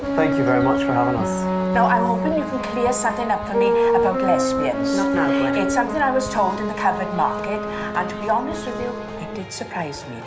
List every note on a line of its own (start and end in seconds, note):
0.00 1.18 C#4
1.18 2.35 F#3
2.36 3.52 G#3
3.52 4.11 A#3
4.11 4.70 C4
4.70 5.85 C#4
5.85 9.38 G#3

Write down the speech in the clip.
Thank you very much for having us. Now, I'm hoping you can clear something up for me about lesbians. Not now, Gwen. It's something I was told in the covered market, and to be honest with you, it did surprise me.